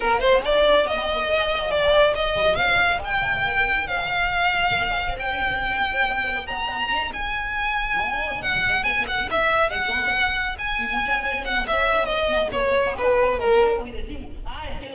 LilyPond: \new Staff \with { instrumentName = "violin" } { \time 4/4 \tempo 4 = 139 ais'8 c''8 d''4 dis''2 | d''4 dis''4 f''4 g''4~ | g''4 f''2. | g''2. ais''4~ |
ais''8 gis''2. fis''8~ | fis''8 gis''8 fis''8 e''4 fis''4.~ | fis''8 gis''2 fis''8 e''4 | dis''4 cis''4 b'4 ais'4 | }